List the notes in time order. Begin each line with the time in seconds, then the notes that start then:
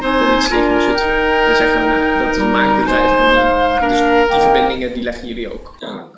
0.00 C4 D#4 C5 G#5
0.49 D4 F4 A#4
0.93 D#4 G5
2.36 G3 A#5
2.85 G#3 C5 G#5
3.34 F5
3.79 A#3 D4 A#4
4.27 D#3 A#3 G5